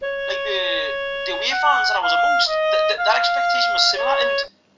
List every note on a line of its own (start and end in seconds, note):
0.01 1.50 C#5
1.50 2.00 F#5
2.01 2.46 F5
2.46 2.95 D#5
2.97 3.95 F5
3.95 4.45 C#5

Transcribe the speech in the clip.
like the the away fans that I was amongst that, that, expectation was similar and